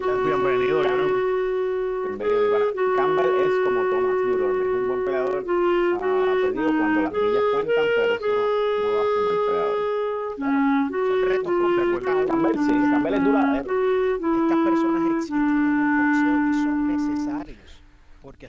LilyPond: \new Staff \with { instrumentName = "clarinet" } { \time 4/4 \tempo 4 = 110 fis'1 | gis'4 fis'2.~ | fis'2 f'4 fis'4 | dis'4 gis'4 ais'4 gis'4~ |
gis'2. cis'4 | fis'4 f'4 fis'8 e'8 d'4 | cis'4 fis'4 e'2 | d'1 | }